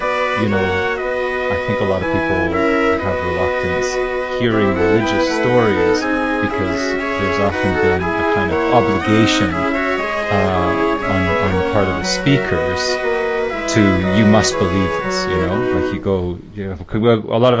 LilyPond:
<<
  \new Staff \with { instrumentName = "trumpet" } { \time 4/4 \tempo 4 = 120 d''4 fis''4 dis''2 | gis''4 e''4 dis''2~ | dis''4 e''8 fis''8 g''8 fis''4. | gis''4 e''2 fis''4 |
gis''4 fis''2 e''4 | dis''4 cis''4 e''4 fis''4~ | fis''8 e''8 dis''2 e''4 | dis''4 cis''2 b'4 | }
  \new Staff \with { instrumentName = "viola" } { \time 4/4 b'4 cis''4 b'2~ | b'4 ais'4 b'2~ | b'4 g'8 a'8 b'4. a'8 | gis'2 cis''4 b'8 a'8 |
gis'4 cis''4 dis''4 gis'8 cis''8~ | cis''8 c''8 gis'4 cis''2 | b'8 ais'8 b'2.~ | b'2~ b'8 ais'8 fis'4 | }
  \new Staff \with { instrumentName = "cello" } { \time 4/4 fis'1 | e'2 fis'2~ | fis'4 e'2 dis'4~ | dis'4 e'8 fis'8 gis'4 fis'4 |
e'2 dis'4 e'8 fis'8 | gis'4 e'4 gis'4 cis'4 | fis'2. e'4 | fis'4 gis'4 fis'8. e'16 dis'4 | }
  \new Staff \with { instrumentName = "bassoon" } { \time 4/4 b4 ais4 b2 | e4 cis'4 b2~ | b4 c'4 b8 a8 b4 | c'4 cis'2 dis'4 |
e'4 ais4 c'4 cis'4 | gis4 cis4 cis'8 b8 ais8 gis8 | fis4 b4 ais4 gis4 | fis4 e4 fis4 b,4 | }
>>